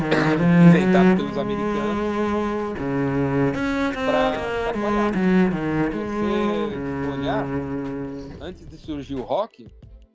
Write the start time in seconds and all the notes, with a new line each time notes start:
0.00 D#3
0.38 F3
0.77 F#3
1.17 G#3
2.78 C#3
3.54 C#4
3.94 C4
4.35 A#3
4.74 G#3
5.14 F#3
5.52 D#3
5.92 G#3
6.71 C#3